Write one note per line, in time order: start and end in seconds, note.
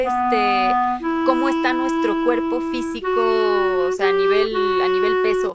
0.03 1.00 B3
1.00 3.00 E4
3.00 3.97 F#4
3.97 4.47 G4
4.51 5.50 F#4